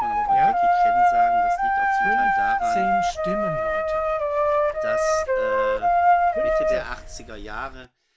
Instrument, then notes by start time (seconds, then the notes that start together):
flute
0.00 G#5
0.27 G5
0.53 F5
1.56 G5
2.59 F5
3.14 D#5
4.19 D5
4.73 D#5
5.26 C5
5.80 F5
6.32 D#5